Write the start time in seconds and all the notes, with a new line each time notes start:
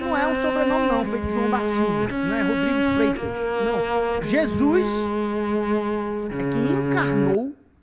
0.00 C4
1.04 G#3
2.10 C#4
3.16 A#3
4.22 G#3
6.30 C#3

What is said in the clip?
não é um sobrenome não, feito de João da Silva, não é Rodrigo Freitas, não. Jesus é quem encarnou